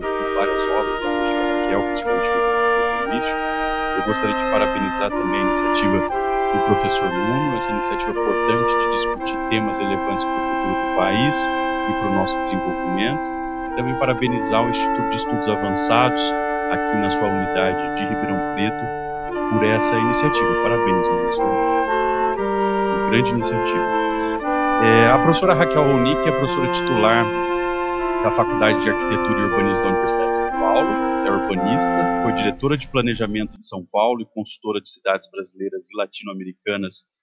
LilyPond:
<<
  \new Staff \with { instrumentName = "flute" } { \time 4/4 \tempo 4 = 59 dis''4 f''2 g''4 | a''4 ais''4 g''4 a''4 | ais''4 g''2.~ | g''2 a''4 fis''4~ |
fis''2. a''4 | ais''4 g''8 a''8 ais''4 a''4 | g''4 e''4 a''2~ | a''4 g''2 f''4 | }
  \new Staff \with { instrumentName = "oboe" } { \time 4/4 ais'2 d''4 dis''4~ | dis''4 d''4 c''2 | d''4 c''2.~ | c''4. ais'8 a'2~ |
a'2. d''4~ | d''4 c''4 ais'4 c''4 | d''4 c''2. | d''2 c''8 ais'8 a'4 | }
  \new Staff \with { instrumentName = "clarinet" } { \time 4/4 g'4 f'4 ais'2 | c''4 f'4 g'4 f'4~ | f'4 e'2.~ | e'2. d'4~ |
d'2. f'4~ | f'4 e'8 fis'8 g'4 f'8 e'8 | d'4 g'4 f'2~ | f'2 e'4 c'4 | }
  \new Staff \with { instrumentName = "bassoon" } { \time 4/4 dis'4 d'4 ais4 dis'4 | c'4 d'4 e'4 f'4 | ais4 c'2.~ | c'2 cis'4 d'4~ |
d'4 d2 d'4 | ais4. a8 g4 a4 | b4 c'4 f4 f'8 e'8 | d'8 c'8 ais4 c'4 f4 | }
>>